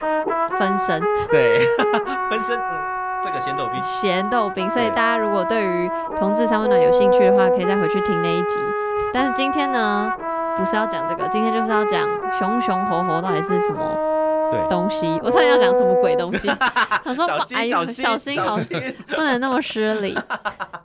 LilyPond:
\new Staff \with { instrumentName = "trombone" } { \time 4/4 \tempo 4 = 118 dis'8 e'8 fis'4 gis'8 ais'4 gis'8 | fis'1~ | fis'4 e'2. | dis'4 b2 gis'4~ |
gis'2 fis'2 | e'2 fis'4 gis'4 | fis'2 g'8 gis'8 dis'4~ | dis'2 b2 | }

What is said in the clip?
分身，对，分身，嗯。这个咸豆冰，咸豆冰，所以大家如果对于同志三温暖有兴趣的话，可以再回去听那一集。但是今天呢，不是要讲这个，今天就是要讲熊熊猴猴到底是什么对东西。我差点要讲什么鬼东西，他说：“小心，哎、小心，小心，小心不能那么失礼。